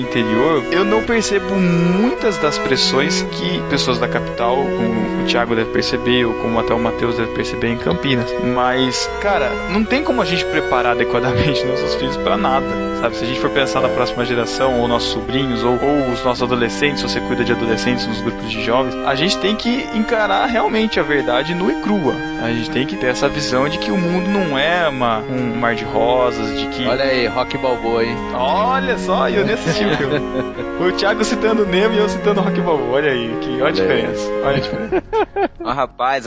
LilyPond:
<<
  \new Staff \with { instrumentName = "violin" } { \time 4/4 \tempo 4 = 55 b'8 cis''8 dis''4 e''8 fis''8 cis''4~ | cis''4 b'2 dis''4 | f''4 fis''4 d''4 e''4 | fis''2 e''4 g''4~ |
g''4 dis''4 f''4 g''4~ | g''4 gis''2 f''4~ | f''2 dis''2 | cis''2. c''4 | }
  \new Staff \with { instrumentName = "violin" } { \time 4/4 fis'4 b'2. | ais'4 fis'2 b'4~ | b'4 cis''4 b'2 | c''4 g'2 b'4~ |
b'4 g'4 ais'2~ | ais'4 c''2 gis'4~ | gis'4 ais'2 gis'8 fis'8 | f'4 ais'8 gis'4 g'8 gis'4 | }
  \new Staff \with { instrumentName = "viola" } { \time 4/4 dis'8 e'8 fis'4 gis'2 | fis'8 e'8 dis'2 fis'4 | gis'4 fis'2 e'4~ | e'4 d'4 c'4 d'4~ |
d'4 c'4 d'4 dis'4~ | dis'2. cis'4~ | cis'2. c'4 | cis'8 c'8 ais4 dis'2 | }
  \new Staff \with { instrumentName = "cello" } { \time 4/4 b,4 b8 ais8 gis8 fis8 e4 | fis4 b,2 b4 | ais8 gis8 ais4 b8 a8 g4 | a4 b4 c'4 g4~ |
g4 c'4 ais4 dis'4 | dis4 gis2 cis4 | cis'8 c'8 ais8 gis8 fis4 gis4 | ais8 gis8 fis8 f8 dis4 gis4 | }
>>